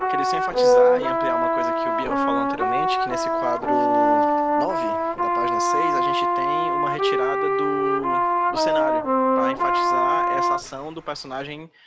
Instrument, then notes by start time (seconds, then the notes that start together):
trombone
0.00 F#4
0.53 B3
1.01 E4
2.08 C#4
2.59 F#4
3.09 E4
3.65 D4
4.68 E4
5.18 F4
6.98 G4
8.02 F4
8.54 D#4
9.04 C4
9.59 F4